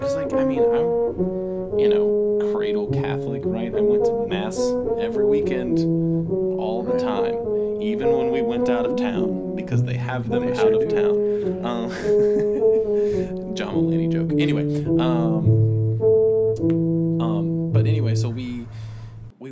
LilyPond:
\new Staff \with { instrumentName = "tuba" } { \time 4/4 \tempo 4 = 105 cis'8 c'8 ais4 fis4 gis4~ | gis4 cis4 fis8 gis8 ais8 fis8 | b8 ais8 gis8 fis8 e4 fis4 | b8 ais8 gis4 ais4 b4 |
fis4 b,4 b8 a8 gis4 | fis4 gis4 a8 gis8 fis4 | e4 d4 e4 a,4 | a4 e2 a,4 | }